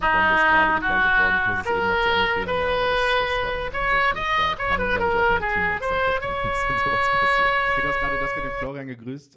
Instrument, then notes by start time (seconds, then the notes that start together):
oboe
0.01 D#4
0.80 F#4
1.65 A#4
2.46 B4
3.73 C#5
4.14 D#5
4.58 C#5
4.78 B4
4.99 A#4
5.40 G#4
5.80 C5
6.21 C#5